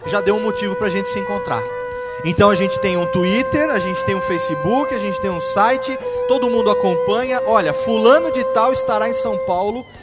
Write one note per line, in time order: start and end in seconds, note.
0.02 2.41 B4
2.41 6.01 C5
6.02 7.22 B4
7.23 9.59 C5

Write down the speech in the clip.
Já deu um motivo pra gente se encontrar. Então a gente tem um Twitter, a gente tem um Facebook, a gente tem um site, todo mundo acompanha. Olha, fulano de tal estará em São Paulo